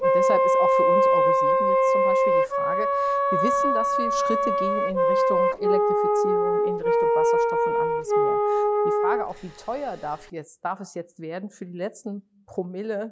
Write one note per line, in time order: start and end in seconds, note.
0.00 2.47 C5
2.48 4.93 C#5
4.93 5.55 C5
5.57 6.80 G#4
6.80 8.04 A#4
8.04 9.28 G#4